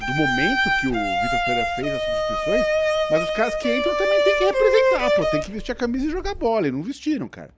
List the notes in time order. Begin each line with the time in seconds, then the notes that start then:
0.00 G5
0.93 F5
1.82 D#5
3.63 D5
4.53 C5
5.00 D5
5.21 D#5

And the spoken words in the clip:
do, momento que o Vitor Pereira fez as substituições, mas os caras que entram também tem que representar, pô, tem que vestir a camisa e jogar bola, e não vestiram, cara.